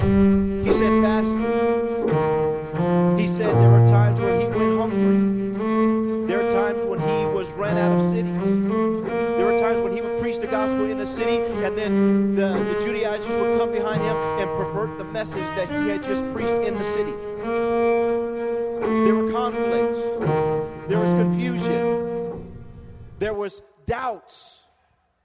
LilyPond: \new Staff \with { instrumentName = "double bass" } { \time 4/4 \tempo 4 = 86 g4 a4 ais4 dis4 | f4 ais,4 ais8 a8 g4 | a4 ais4 dis4 f4 | g8 a8 ais2 c'4 |
ais8 gis8 g4 gis4 ais4 | dis2 dis'8 d'8 c'8 ais8 | gis4 ais2 a4 | ais4 dis4 f4 ais4 | }